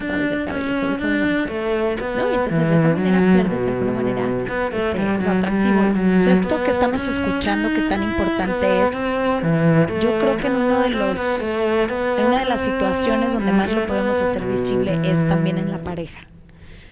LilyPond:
\new Staff \with { instrumentName = "cello" } { \time 4/4 \tempo 4 = 121 d'4 cis'4 d'4 a4 | b4 e4 fis4 b,4~ | b,4 b8 a8 g8 fis8 g4 | fis4 b4 cis'4 dis'4 |
e'4 b4 c'4 e4 | a4 b4 c'8 b8 a4 | b4 c'2 g8 a8 | b4 b,4 e2 | }